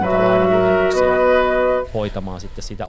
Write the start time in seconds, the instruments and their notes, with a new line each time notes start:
0.00 bassoon F#3, clarinet F#4, oboe B4, flute E5
0.50 oboe A#4
0.92 bassoon B3, oboe B4, flute D#5